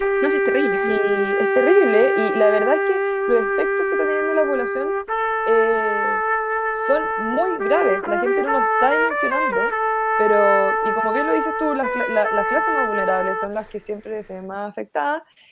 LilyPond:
\new Staff \with { instrumentName = "trumpet" } { \time 4/4 \tempo 4 = 142 g'1~ | g'1~ | g'1 | a'1~ |
a'2 g'4 f'8 g'8 | a'4 ais'8 d''8 c''8 ais'8 a'4~ | a'1 | b'4 a'2. | }